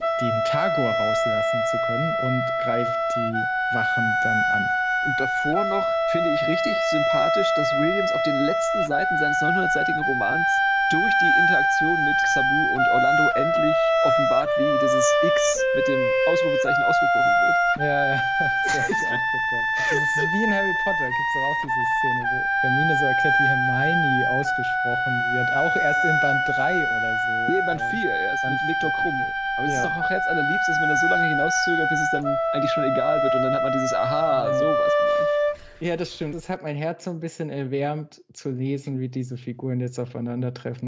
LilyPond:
\new Staff \with { instrumentName = "clarinet" } { \time 4/4 \tempo 4 = 54 e''2. fis''4~ | fis''4 e''2. | fis''4 g''2~ g''8 f''8 | e''4 d''4 c''4 f''4 |
g''4 a''2 ais''8 a''8 | g''2 fis''2~ | fis''4 g''2 fis''4~ | fis''4 e''2 d''4 | }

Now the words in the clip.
den Tagor rauslassen zu können und greift die Wachen dann an. Und davor noch finde ich richtig sympathisch, dass Williams auf den letzten Seiten seines 900-seitigen Romans durch die Interaktion mit Sabu und Orlando endlich offenbart, wie dieses X mit dem Ausrufezeichen ausgesprochen wird. Ja, ja, das habe ich auch gedacht. Das ist wie in Harry Potter, gibt es auch diese Szene, wo Hermine so erklärt, wie Hermione ausgesprochen wird. Auch erst in Band 3 oder so. Nee, Band 4 erst, Band mit Viktor Krumm. Aber es ja. ist doch auch jetzt allerliebst, dass man das so lange hinauszögert, bis es dann eigentlich schon egal wird und dann hat man dieses Aha, ja. sowas gemeint. Ja, das stimmt. Das hat mein Herz so ein bisschen erwärmt zu lesen, wie diese Figuren jetzt aufeinandertreffen